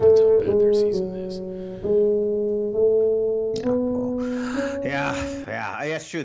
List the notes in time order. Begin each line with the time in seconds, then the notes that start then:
0.00 A3
0.46 G#3
0.91 F#3
1.83 G#3
2.73 A3
3.63 B3
4.53 C#4